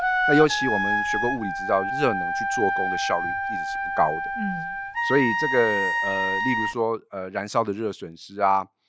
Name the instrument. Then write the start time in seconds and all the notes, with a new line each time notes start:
clarinet
0.00 F#5
0.48 G#5
1.37 G5
4.94 A#5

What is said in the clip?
那尤其我们学过物理，知道热能去做工的效率一直是不高的。嗯。所以这个呃，例如说呃，燃烧的热损失啊，